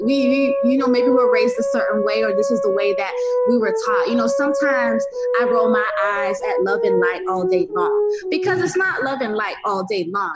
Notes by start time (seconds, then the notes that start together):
0.00 C#5
0.77 B4
1.54 C#5
3.08 B4
3.60 A4
3.82 B4
4.07 C#5
5.12 B4
5.86 D#5
6.13 C#5
6.39 B4
6.65 A#4
7.17 F#4
7.69 G#4
8.21 F#4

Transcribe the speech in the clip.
We, we, you know, maybe we're raised a certain way or this is the way that we were taught. You know, sometimes I roll my eyes at love and light all day long because it's not love and light all day long.